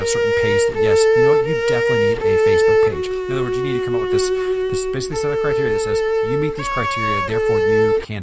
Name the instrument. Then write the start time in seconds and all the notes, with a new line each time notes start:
viola
0.00 A#4
0.74 A4
1.44 A#4
2.20 A4
2.91 F#4
5.12 A4
6.58 C#5
7.28 A4